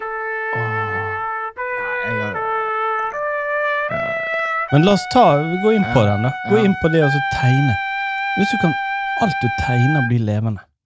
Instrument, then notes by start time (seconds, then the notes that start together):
trumpet
0.00 A4
1.56 B4
2.34 A4
3.12 D5
3.89 E5
4.68 F#5
7.00 G5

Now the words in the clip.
Åh. Nei, jeg har jeg har- Men la oss ta, gå inn på Ja, den, da. Gå ja. inn på det og så tegne. Hvis du kan Alt du tegner, blir levende.